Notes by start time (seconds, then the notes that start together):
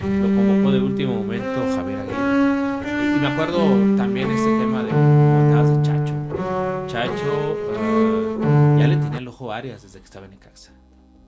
0.00 G3
1.38 C4
2.11 C#4
2.83 D4
3.53 G3
4.24 A3
4.91 D3
6.37 F#3
7.09 G#3
7.76 A3
8.43 D3